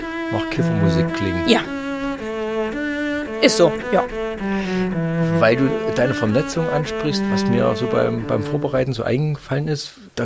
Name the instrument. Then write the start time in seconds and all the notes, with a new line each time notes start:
cello
0.00 E4
0.56 E3
1.09 E4
1.64 C#4
2.19 A3
2.72 D4
3.25 A3
3.82 B3
4.10 A3
4.40 G3
4.64 F#3
4.93 E3
5.46 A3
6.01 D4
6.29 C#4
6.56 B3
6.85 A3
7.09 G3
7.63 A3
8.21 D3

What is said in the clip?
nach Kiffermusik klingen. ja. Ist so, ja. Weil du deine Vernetzung ansprichst, was mir so beim, beim Vorbereiten so eingefallen ist, da